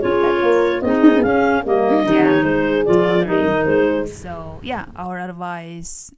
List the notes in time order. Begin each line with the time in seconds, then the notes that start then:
0.00 C#4 F4 G#4 C#5
0.38 A#3 A#4
0.81 C4 D#4 G#4 D#5
1.22 C#4 F5
1.62 G3 A#3 A#4 D#5
2.03 D#3 D#4 G4
2.24 C#5
2.43 G#3 G#4 C5
2.85 F3 F4 D5
3.24 G3 D#4 A#4 D#5
3.44 D#3
3.65 G#3 C5
3.85 G#4